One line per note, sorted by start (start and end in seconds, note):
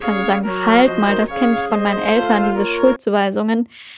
0.00 0.43 C#3
0.00 0.43 G#4
0.00 0.41 C#5
0.00 0.44 F5
0.43 0.86 F#3
0.43 1.29 F#4
0.43 0.84 A#4
0.43 0.84 C#5
0.84 1.07 F3
0.84 1.26 C5
0.84 1.27 D#5
1.07 1.27 D#3
1.26 1.69 C#3
1.26 2.14 G#4
1.26 1.69 C#5
1.26 1.70 F5
1.69 2.12 G#3
1.69 2.54 C5
1.69 2.13 D#5
2.14 2.53 A3
2.14 2.96 F4
2.14 2.57 F5
2.53 2.96 A#3
2.53 2.96 A#4
2.53 2.96 C#5